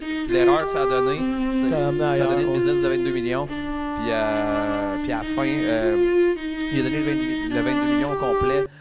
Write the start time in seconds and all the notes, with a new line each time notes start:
0.01 D#4
0.28 F4
0.60 G4
1.16 C4
1.74 F4
3.49 D4
5.21 D#4
5.81 F4
6.36 D#4
7.50 D4
8.08 G4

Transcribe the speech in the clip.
l'erreur que ça a donné, c'est- Ça a amené ça a ailleurs, donné une ouais. business de 22 millions. Puis, euh, puis à la fin, euh, il a donné le, 20 mi- le 22 millions au complet